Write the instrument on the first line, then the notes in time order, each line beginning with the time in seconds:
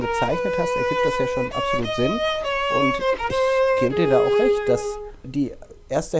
violin
0.00 A#4
0.29 B4
1.51 C#5
1.84 D#5
2.44 C#5
3.00 C5
3.18 A#4
3.29 C5
3.89 G#4